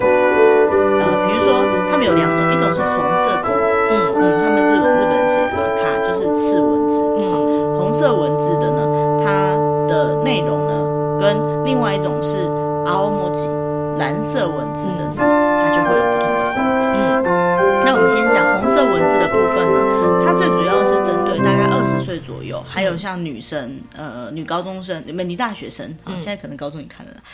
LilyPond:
<<
  \new Staff \with { instrumentName = "trumpet" } { \time 4/4 \tempo 4 = 87 b'4 d''2 e''4 | d''4 e''4 fis''4 g''4~ | g''4 fis''2.~ | fis''1~ |
fis''1~ | fis''2 a''4 g''4~ | g''4 a''8 g''8 f''4 e''4~ | e''4 d''2 c''4 | }
  \new Staff \with { instrumentName = "horn" } { \time 4/4 fis'4 b'2.~ | b'4 a'2 b'4 | a'1~ | a'1~ |
a'1~ | a'2 d''2 | c''2. g'4 | a'2 g'8 f'8 e'4 | }
  \new Staff \with { instrumentName = "trombone" } { \time 4/4 d'2. g'4 | fis'4 e'4 d'2 | e'4 d'2.~ | d'1~ |
d'1~ | d'2 f'2 | e'4 f'4 c'8 d'8 e'8 d'8 | c'2 b4 g4 | }
  \new Staff \with { instrumentName = "tuba" } { \time 4/4 b8 a8 g8 fis8 g8 fis8 e4 | b4 cis'4 d'4 b4 | cis'4 d'2 d4~ | d1~ |
d1~ | d2 d'4 ais4 | c'4 f8 g8 a8 ais8 c'8 b8 | a8 g8 f4 g4 c4 | }
>>